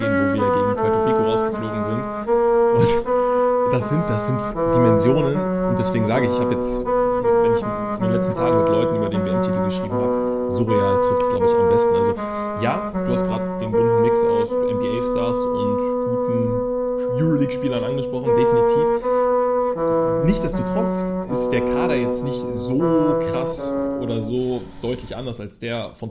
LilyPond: \new Staff \with { instrumentName = "bassoon" } { \time 4/4 \tempo 4 = 79 cis'8 b8 a4 gis4 ais4 | b4 gis4 e4 fis4 | b,4 b8 ais8 gis8 fis8 e4 | fis4 b,4 b4 ais4 |
gis4 fis4 ais4 b4~ | b1 | ais4 b4 e4 fis4 | b,2 e4 cis4 | }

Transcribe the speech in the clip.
gehen, wo wir gegen Puerto Rico rausgeflogen sind. Und das sind, das sind Dimensionen und deswegen sage ich, ich habe jetzt, wenn ich in den letzten Tagen mit Leuten über den WM-Titel geschrieben habe, surreal trifft es, glaube ich, am besten. Also ja, du hast gerade den bunten Mix aus NBA-Stars und guten Euroleague-Spielern angesprochen, definitiv. Nichtsdestotrotz ist der Kader jetzt nicht so krass oder so deutlich anders als der von